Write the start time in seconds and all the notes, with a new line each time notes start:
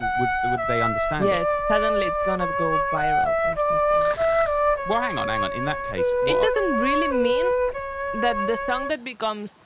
0.00 F#5
0.56 E5
1.19 D5
2.38 C#5
2.97 F#5
3.25 E5
3.55 D5
4.16 E5
4.46 D5
4.76 C#5
5.96 B4
6.53 C#5
7.11 B4
7.73 C#5